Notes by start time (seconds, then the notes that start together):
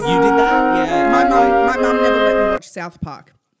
0.00 A#3 C#4 A#4 F#5
0.45 C4 D#4
0.86 C#4 F4 G#4 F5
1.28 G4 A#4
1.72 C4 G#4 C5 D#5